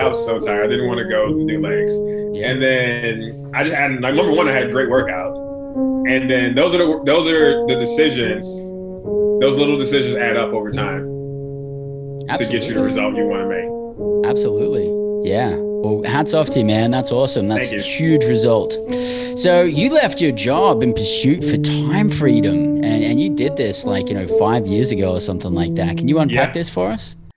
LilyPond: \new Staff \with { instrumentName = "tuba" } { \time 4/4 \tempo 4 = 73 ais8 gis8 fis8 dis8 gis4 cis4~ | cis4 gis4 cis'4 c'4 | cis'4 ais4 fis4 gis4~ | gis4 cis2 cis'8 c'8 |
ais4 gis2. | cis'2 a4 b4 | cis'4 a4 d4 d'4~ | d'8 cis'8 b8 a8 gis4 e4 | }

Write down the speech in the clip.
I was so tired. I didn't want to go and do legs. Yeah. And then I just had like number one, I had a great workout. And then those are the those are the decisions. Those little decisions add up over time Absolutely. to get you the result you want to make. Absolutely. Yeah. Well, hats off to you, man. That's awesome. That's a huge result. So you left your job in pursuit for time freedom, and and you did this like you know five years ago or something like that. Can you unpack yeah. this for us?